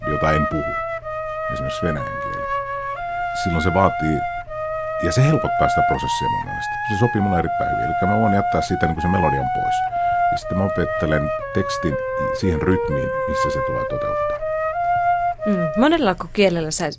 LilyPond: \new Staff \with { instrumentName = "flute" } { \time 4/4 \tempo 4 = 121 dis''4 e''4 dis''2 | cis''2 f''2~ | f''4 dis''2 f''4 | ais''4 gis''4. fis''8 f''4~ |
f''4. fis''8 gis''4 fis''4 | f''4 dis''2 cis''4 | c''4 ais'4 c''2 | d''4 dis''8. f''4~ f''16 dis''4 | }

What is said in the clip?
jota en puhu, esimerkiksi venäjän kieli, silloin se vaatii, ja se helpottaa sitä prosessia mun mielestä. Se sopii mulle erittäin hyvin. Eli mä voin jättää siitä niin kuin se melodian pois. Ja sitten mä opettelen tekstin siihen rytmiin, missä se tulee toteuttaa. Mm. Monella kielellä sä